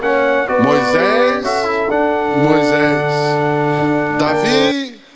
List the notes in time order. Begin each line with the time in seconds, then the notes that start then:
0.00 A#3 C#4 C#5 F#5
0.47 B3 F#4 B4 D5
0.96 G4
1.41 C#4 F#4 A4 E5
1.64 E4
1.90 D4 F#5
2.83 D3
3.78 D4
4.26 A#3 A#4 G5
4.48 A3 C5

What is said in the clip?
Moisés, Moisés, Davi,